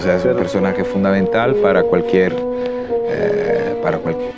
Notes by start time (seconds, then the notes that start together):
0.01 C#4
0.57 B3
1.15 A#3
1.43 G#3
1.74 A#3
2.29 B3
2.88 A#3
3.16 G#3
3.45 A#3
4.03 B3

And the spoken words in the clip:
sea, es un personaje fundamental para cualquier eh, para